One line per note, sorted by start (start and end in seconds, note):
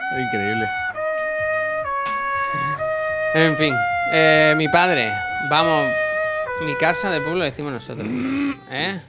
0.00 0.92 F#5
0.94 1.84 D#5
1.84 2.76 C#5
2.78 3.68 D#5
3.68 4.61 F5
4.64 5.55 F#5
5.55 6.46 D#5
6.46 7.38 B4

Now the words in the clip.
Increíble. En fin, eh, mi padre, vamos, mi casa del pueblo la decimos nosotros. ¿Eh?